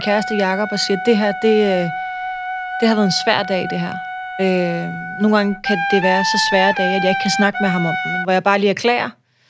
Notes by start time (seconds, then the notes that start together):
0.00 F#5
5.64 G5
6.01 A5
6.75 G5
7.53 F#5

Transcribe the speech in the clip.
kæreste Jakob og siger, det her, det, øh, det har været en svær dag, det her. Øh, nogle gange kan det være så svære dage, at jeg ikke kan snakke med ham om men hvor jeg bare lige erklærer,